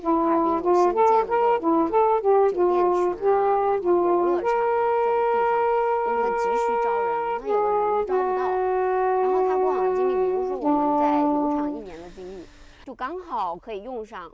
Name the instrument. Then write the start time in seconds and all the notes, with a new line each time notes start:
saxophone
0.00 E4
0.61 F4
0.93 A4
1.27 A#4
1.59 E4
1.89 A4
2.20 G4
2.51 F4
3.19 G4
3.80 F4
4.41 A#4
7.42 G#4
8.05 F#4
10.58 D4